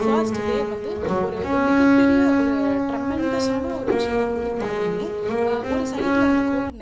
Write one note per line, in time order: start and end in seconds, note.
0.00 0.32 A3
0.32 1.03 G#3
1.07 1.42 F#3
1.42 3.17 C#4
3.17 3.88 C4
3.90 4.60 A#3
4.60 5.29 G#3
5.29 5.62 A#3
5.62 5.98 C4
6.00 6.70 C#4